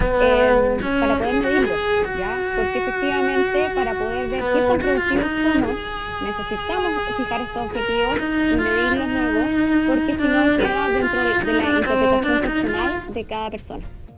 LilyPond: \new Staff \with { instrumentName = "cello" } { \time 4/4 \tempo 4 = 147 b2 cis'4 gis'8 fis'8 | gis'4 fis'2.~ | fis'2~ fis'8. b4 fis'16~ | fis'16 f'8 dis'4 gis'2~ gis'16~ |
gis'2. ais'4 | dis'4 f'4 dis'2~ | dis'4 d'4 g'4 f'4 | dis'8 d'8 c'4 d'8 dis'8 f'4 | }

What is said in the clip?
em, para poder medirlos, ¿ya? Porque efectivamente para poder ver qué tan productivos somos necesitamos fijar estos objetivos y medirlos luego, porque si no queda dentro de la interpretación personal de cada persona.